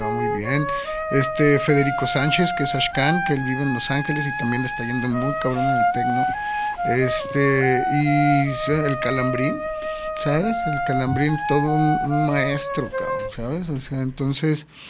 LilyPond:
\new Staff \with { instrumentName = "flute" } { \time 4/4 \tempo 4 = 144 gis'4 cis''4 dis''2 | f''2. g''4 | gis''1~ | gis''16 dis''4 f''4 fis''4 gis''8.~ |
gis''16 f''8 dis''8 cis''4 fis''4 f''8.~ | f''16 dis''2.~ dis''8.~ | dis''4 f''4. fis''8 gis''4 | fis''4 f''8 dis''8 cis''4 c''4 | }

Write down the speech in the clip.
va muy bien. Este Federico Sánchez, que es Ashkan, que él vive en Los Ángeles y también le está yendo muy cabrón en el tecno. Este, y el calambrín, ¿sabes? El calambrín, todo un, un maestro, cabrón, ¿sabes? O sea, entonces,